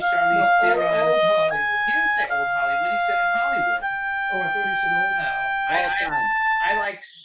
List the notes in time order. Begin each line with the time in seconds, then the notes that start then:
0.00 F5
0.75 D#5
1.49 G#5
2.28 F5
3.80 G5
6.09 A5